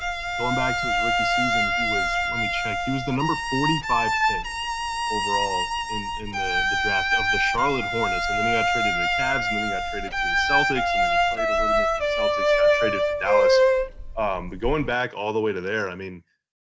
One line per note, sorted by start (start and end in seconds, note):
0.00 3.16 F5
3.19 3.82 A#5
3.82 4.43 A5
4.43 6.32 A#5
6.32 7.57 G5
7.57 10.10 F5
10.11 10.74 G5
10.75 11.36 F5
11.36 11.99 E5
11.99 13.25 D5
13.25 13.88 C5